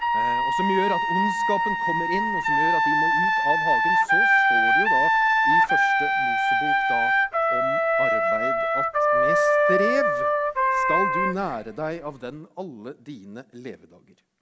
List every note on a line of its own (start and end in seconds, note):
0.00 2.43 A#5
2.44 4.06 A5
4.08 4.85 G5
4.85 5.66 A5
5.68 7.30 G5
7.32 8.93 E5
8.93 10.55 D5
10.55 11.36 C5